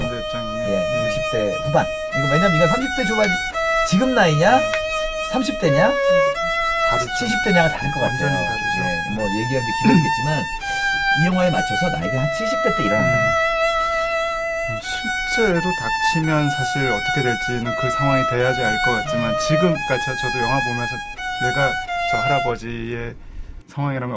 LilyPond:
\new Staff \with { instrumentName = "violin" } { \time 4/4 \tempo 4 = 85 dis''2. e''4 | fis''4 e''8 dis''2~ dis''8 | cis''4 e''4 fis''4 gis''4~ | gis''4 a''2 g''4 |
fis''4 e''2.~ | e''4 fis''4 a''4 fis''4~ | fis''4 e''4 fis''4 dis''4 | gis''2 fis''4 f''4 | }